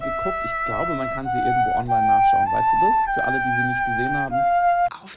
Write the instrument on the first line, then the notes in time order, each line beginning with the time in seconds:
flute
0.00 E5
1.21 F#5
1.87 G5
2.45 A5
3.06 G5
4.29 F5